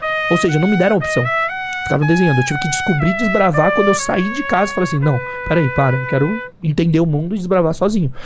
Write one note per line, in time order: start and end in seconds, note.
0.01 0.47 D#5
0.47 0.97 F#5
1.00 1.24 D#5
1.24 1.48 E5
1.48 1.98 F#5
2.00 2.50 G#5
2.50 2.99 F#5
2.99 3.49 E5
3.53 3.98 D5
3.98 4.98 C#5
5.01 6.51 B4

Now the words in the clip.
Ou seja, não me deram opção. Ficavam desenhando. Eu tive que descobrir, desbravar quando eu saí de casa e falei assim: não, peraí, para, eu quero entender o mundo e desbravar sozinho.